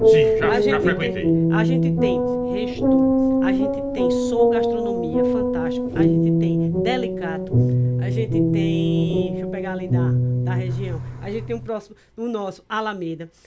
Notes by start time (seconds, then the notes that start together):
0.00 A3
0.41 G#3
0.82 F#3
1.21 E3
1.97 B3
2.80 C4
3.58 C#4
3.97 B3
4.36 A#3
5.12 B3
5.95 E3
6.72 F#3
7.52 B2
8.30 E3
9.12 F#3
9.89 B2